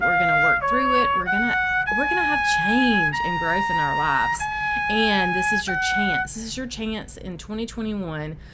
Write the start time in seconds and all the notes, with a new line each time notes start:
0.00 F5
0.61 C#5
1.26 F#5
1.86 G#5
3.12 A#5
4.39 G#5
5.66 F#5